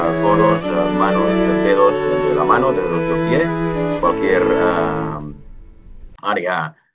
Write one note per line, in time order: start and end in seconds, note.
0.00 0.57 E4
0.00 0.61 G#4
0.00 0.61 C#5
0.06 0.63 E3
0.61 1.73 F#3
0.61 1.15 D4
0.61 3.44 A4
0.61 1.74 D5
1.15 1.72 E4
1.73 2.86 D3
1.73 2.87 F#4
1.73 2.33 C#5
2.34 4.02 B4
2.89 4.00 E3
2.89 3.74 E4
3.44 4.01 G#4
3.74 4.01 D4
4.00 5.13 A2
4.00 5.15 C#4
4.00 5.16 E4
4.00 5.15 A4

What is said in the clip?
codos, manos, dedos de la mano, dedos del pie, cualquier área,